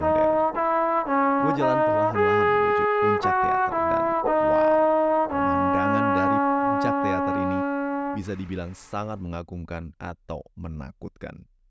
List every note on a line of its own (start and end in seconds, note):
0.00 0.53 D#4
0.55 1.06 E4
1.06 1.59 C#4
1.60 2.13 D#4
2.14 3.20 G#4
3.22 3.71 F#4
3.71 4.24 E4
4.26 5.29 D#4
5.29 8.21 C#4